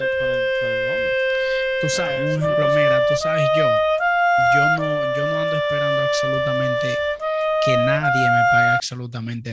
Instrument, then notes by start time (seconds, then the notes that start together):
clarinet
0.00 C5
2.40 D5
3.20 D#5
3.99 F5
4.78 D5
7.19 D#5
8.01 F5